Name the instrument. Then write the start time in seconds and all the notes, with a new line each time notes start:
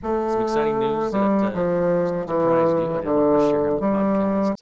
bassoon
0.02 A3
1.12 G3
1.54 F3
2.26 E3
3.03 D3
3.79 G3